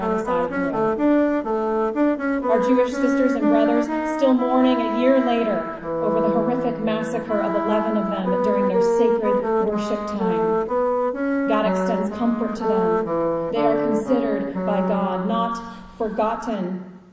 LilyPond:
\new Staff \with { instrumentName = "bassoon" } { \time 4/4 \tempo 4 = 124 a8 b8 cis'8 a8 d'4 a4 | d'8 cis'8 b4 cis'4 d'4 | dis'4 e'2. | e2. e'4~ |
e'4 b4 ais4 b8 a8 | gis4 a4 b4 cis'4 | fis4 gis4 a4 e4 | d4 cis4 fis2 | }